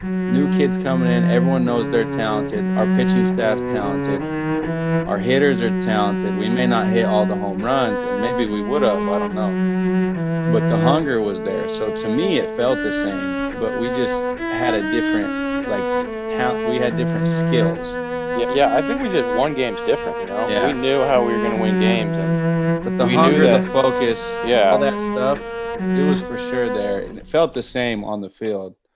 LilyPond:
\new Staff \with { instrumentName = "cello" } { \time 4/4 \tempo 4 = 71 fis4 f4 cis4 fis4 | b,8 cis8 dis8 e8 fis2~ | fis4 b4 gis4 fis4 | e4 a2 d'8 cis'8 |
b4 e'8 dis'8 cis'8 b8 a4 | e4 b4 cis'8 b8 ais4 | b8 ais8 gis8 fis8 e4 fis4 | b8 ais8 gis4 ais8 fis8 b4 | }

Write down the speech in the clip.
new kids coming in, everyone knows they're talented. Our pitching staff's talented. Our hitters are talented. We may not hit all the home runs, and maybe we would have. I don't know. But the hunger was there. So to me, it felt the same, but we just had a different like talent. We had different skills. yeah yeah i think we just won games different you know Yeah. we knew how we were going to win games and But the We knew hunger, the focus, yeah all that stuff, it was for sure there, and it felt the same on the field.